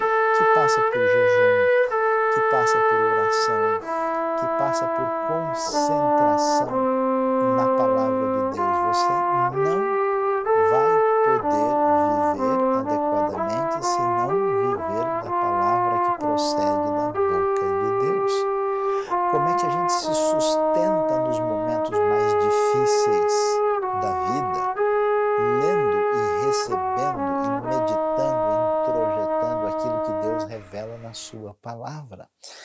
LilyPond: \new Staff \with { instrumentName = "trombone" } { \time 4/4 \tempo 4 = 63 a'4 b'4 a'2 | e'2 d'4 c'4~ | c'4 f'4 g'4 a'4 | d'4 c'8 d'8 e'8 f'8 g'8 e'8 |
f'4 d'4 g'2 | f'4 dis'2 gis'4~ | gis'4 fis'4 gis'2 | fis'8 cis'8 dis'2. | }